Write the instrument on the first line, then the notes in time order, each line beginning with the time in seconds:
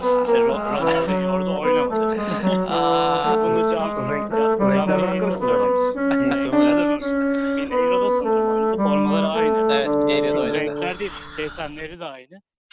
bassoon
0.00 B3
0.25 A#3
0.51 G#3
0.79 E3
1.06 F#3
1.61 B3
1.89 A3
2.15 G#3
2.42 F#3
2.68 E3
3.23 A3
3.77 G#3
4.30 A3
4.58 G3
4.85 F#3
5.39 B3
5.94 C#4
6.51 D4
6.99 C#4
7.70 B3
8.23 A3
8.76 G3
9.33 A3
9.83 D3